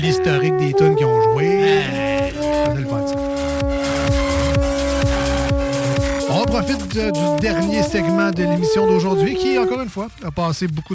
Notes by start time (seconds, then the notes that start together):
0.02 F#4
0.72 G4
0.93 A4
1.37 G4
1.85 C#4
2.33 D4
2.77 C#4
7.00 D4
7.44 E4
7.66 D4
7.88 E4
8.38 D4
8.58 A4
9.06 G4
9.29 F#4